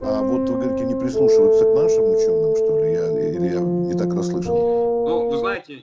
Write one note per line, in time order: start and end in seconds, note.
0.01 1.12 C4
1.12 3.33 A3
3.33 4.44 F3
4.45 5.56 A#3